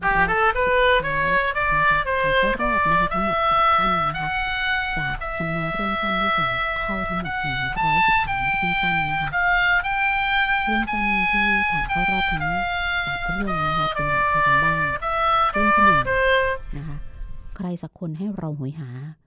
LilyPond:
\new Staff \with { instrumentName = "oboe" } { \time 4/4 \tempo 4 = 116 g'8 a'8 b'4 cis''4 d''4 | c''4 d''4 e''2 | fis''2 e''2~ | e''2 fis''4 a''4 |
g''2 f''4 g''4~ | g''4 gis''2 g''4 | f''2 dis''4 d''4~ | d''4 e''4 d''4 c''4 | }